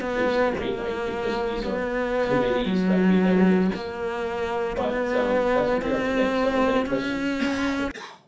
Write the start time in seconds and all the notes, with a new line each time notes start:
0.00 B3
0.58 A#3
1.63 B3
2.65 F#3
3.74 A#3
4.77 B3
5.81 C4
6.86 C#4